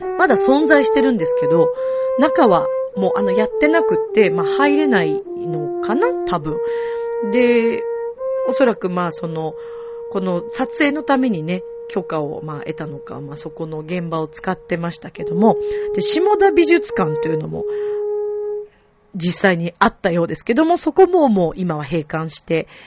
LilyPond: \new Staff \with { instrumentName = "horn" } { \time 4/4 \tempo 4 = 103 fis'8 g'8 a'4 b'4 c''4~ | c''4 b'4 a'4 g'4~ | g'4 f'2 ais'4~ | ais'2 c''4 ais'4~ |
ais'1~ | ais'1~ | ais'2 gis'2~ | gis'4 ais'4 gis'2 | }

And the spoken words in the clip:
まだ存在してるんですけど、中はもうあのやってなくって、まあ入れないのかな？多分。で、おそらくまあその、この撮影のためにね、許可をまあ得たのか、まあそこの現場を使ってましたけども、で、下田美術館というのも実際にあったようですけども、そこももう今は閉館して